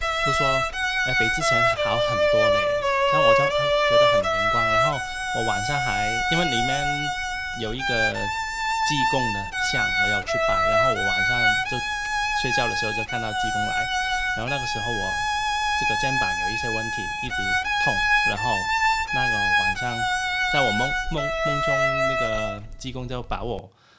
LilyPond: \new Staff \with { instrumentName = "violin" } { \time 4/4 \tempo 4 = 85 e''4 fis''4 e''8 d''4. | cis''4 d''4 e''4 fis''4~ | fis''2. g''8 a''8~ | a''4. fis''4 e''4 fis''8~ |
fis''8 gis''2 fis''4.~ | fis''8 gis''2.~ gis''8~ | gis''8 fis''8 gis''4 a''4 gis''4 | fis''2 e''2 | }